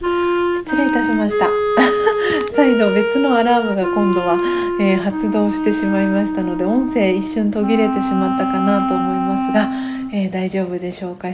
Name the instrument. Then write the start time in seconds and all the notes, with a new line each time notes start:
clarinet
0.01 F4
0.65 D#4
1.27 G#4
2.51 A#4
3.80 F4
5.06 D#4
7.59 C4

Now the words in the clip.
失礼いたしました。再度別のアラームが今度は、えー、発動してしまいましたので音声一瞬途切れてしまったかなと思いますが、えー、大丈夫でしょうか？